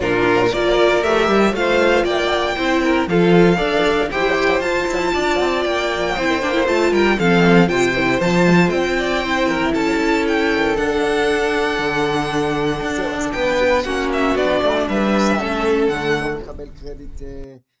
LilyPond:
<<
  \new Staff \with { instrumentName = "violin" } { \time 4/4 \tempo 4 = 117 ais'4 d''4 e''4 f''4 | g''2 f''2 | g''4 a''2 g''4~ | g''4 a''8 g''8 f''4 g''4 |
a''4 g''2 a''4 | g''4 fis''2.~ | fis''2 g''4 fis''8 e''8 | d''4 e''2 fis''4 | }
  \new Staff \with { instrumentName = "violin" } { \time 4/4 f'4 ais'2 c''4 | d''4 c''8 ais'8 a'4 d''4 | c''2 d''2 | c''4. ais'8 a'4 c''4~ |
c''4. d''8 c''8 ais'8 a'4~ | a'1~ | a'2 b'4 fis'4~ | fis'4 b'4 a'2 | }
  \new Staff \with { instrumentName = "viola" } { \time 4/4 d'4 f'4 g'4 f'4~ | f'4 e'4 f'4 a'4 | g'4 f'2. | e'8 d'16 e'16 f'4 c'4 f'8 e'8 |
f'2 e'2~ | e'4 d'2.~ | d'2. cis'4 | d'2 cis'4 a4 | }
  \new Staff \with { instrumentName = "cello" } { \time 4/4 ais,4 ais4 a8 g8 a4 | ais4 c'4 f4 d'4 | e'4 f'8 e'8 d'8 c'8 ais4 | c'8 ais8 a8 g8 f4 c4 |
f4 c'2 cis'4~ | cis'4 d'2 d4~ | d4 d'4 b4 ais4 | b8 a8 g4 a4 d4 | }
>>